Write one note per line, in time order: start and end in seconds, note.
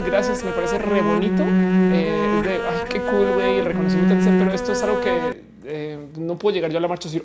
0.00 0.39 B3
0.39 0.80 A#3
0.81 1.21 G#3
1.21 2.03 F#3
2.03 2.44 G#3
2.45 2.86 A#3
2.86 3.68 B3
3.71 4.51 F#3
4.51 5.32 B3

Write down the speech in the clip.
Gracias. Me parece re bonito. Eh, es de ay, qué cool, güey, el reconocimiento. Pero esto es algo que eh, no puedo llegar yo a la marcha y decir